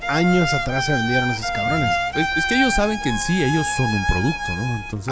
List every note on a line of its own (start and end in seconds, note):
0.00 0.68 F5
0.68 1.39 G5
1.41 2.12 F5
2.12 2.81 G5
2.81 4.93 G#5